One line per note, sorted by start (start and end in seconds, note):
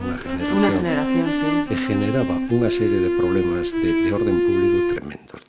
0.00 0.20 B3
0.24 0.40 C4
0.40 0.81 D4
0.86 1.24 C4
1.24 1.66 D4
1.66 2.48 C4
2.50 3.72 F4
3.72 4.13 E4
4.16 4.98 F4